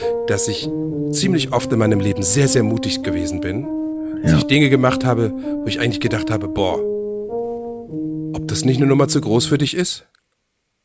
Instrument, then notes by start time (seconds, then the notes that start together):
tuba
0.00 A#3
0.61 D#3
0.90 D3
1.20 C3
1.51 C4
1.79 B3
2.43 C4
3.02 D4
3.61 D#4
4.23 D4
4.85 C4
5.42 D4
6.05 D#4
6.69 G#3
7.28 A#3
7.88 D#3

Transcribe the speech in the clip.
dass ich ziemlich oft in meinem Leben sehr, sehr mutig gewesen bin. Dass Ja. ich Dinge gemacht habe, wo ich eigentlich gedacht habe, boah, ob das nicht eine Nummer zu groß für dich ist?